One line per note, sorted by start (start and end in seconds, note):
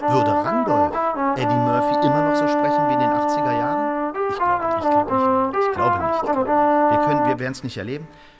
0.00 0.45 D4
0.45 0.67 E4
0.67 0.90 D4
0.93 1.15 E4
1.15 1.38 C#4
1.39 4.14 D4
4.14 4.37 G4
4.39 4.60 F4
4.60 4.82 E4
4.82 5.05 D4
5.08 5.52 C4
5.52 5.75 G4
5.76 5.99 F4
6.00 6.23 E4
6.26 6.34 D4
6.34 6.45 C4
6.46 7.38 D4